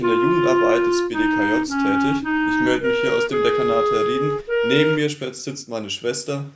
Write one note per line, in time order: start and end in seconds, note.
0.00 1.10 F4
1.10 1.66 D#4
1.66 2.21 C#4
2.21 2.77 D#4
2.80 3.29 A#4
3.29 4.40 G#4
4.47 4.99 A#4